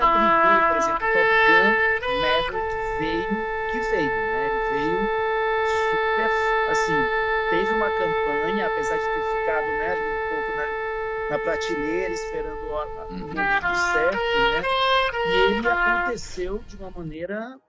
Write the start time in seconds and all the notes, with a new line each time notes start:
0.00 E4
1.00 A4
2.01 B4
2.52 A4
13.35 G4
13.62 F4
14.13 A#4
14.62 C5
15.12 A#4
15.63 F4